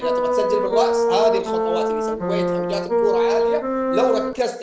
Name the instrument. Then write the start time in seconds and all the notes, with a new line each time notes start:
bassoon
0.00 B3
0.70 A#3
1.44 A3
2.18 F3
2.88 A#3
3.60 C4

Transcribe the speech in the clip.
إذا تبغى تسجل بالرأس هذه الخطوات اللي سويتها وجاتك كوره عالية لو ركزت